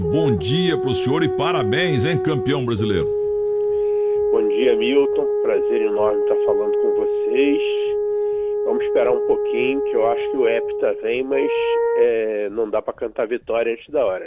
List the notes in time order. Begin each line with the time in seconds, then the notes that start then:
0.00 G#4
0.37 F#4
2.75 G#4
11.31 A#4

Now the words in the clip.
Bom dia pro senhor e parabéns, hein, campeão brasileiro. Bom dia, Milton. Prazer enorme estar falando com vocês. Vamos esperar um pouquinho, que eu acho que o Hepta vem, mas é, não dá para cantar vitória antes da hora.